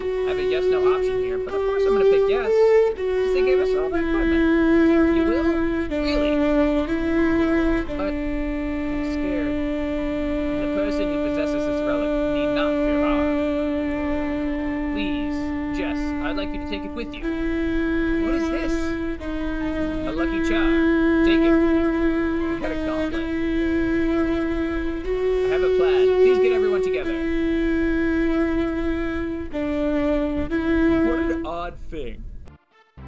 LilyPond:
\new Staff \with { instrumentName = "viola" } { \time 4/4 \tempo 4 = 61 fis'4. g'4 a'8 fis'4 | e'2 d'4 e'4 | d'1~ | d'1~ |
d'4. e'2 dis'8~ | dis'8 e'2~ e'8 dis'8 e'8~ | e'4. fis'2 e'8~ | e'2 d'4 e'4 | }